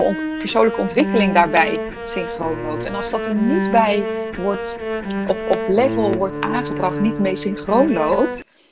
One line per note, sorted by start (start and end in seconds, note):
0.00 0.47 D#4
0.49 0.95 A#3
0.95 1.43 G3
1.44 1.92 A3
1.92 2.40 A#3
2.40 2.87 A#2
2.87 3.11 A#3
3.12 3.36 A3
3.36 3.84 G3
3.85 4.33 A3
4.35 4.79 A#3
4.79 5.03 A3
5.04 5.28 G3
5.30 5.75 A3
5.75 6.20 A2
6.20 7.64 D3
7.68 7.89 G3
7.89 8.13 A3
8.14 8.38 B3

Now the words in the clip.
persoonlijke ontwikkeling daarbij synchroon loopt. En als dat er niet bij wordt, op, op level wordt aangebracht, niet mee synchroon loopt,